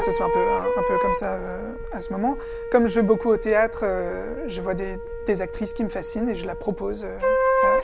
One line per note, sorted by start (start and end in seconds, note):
0.00 0.60 A#4
0.62 1.18 B4
1.18 7.18 A#4
7.21 7.81 C5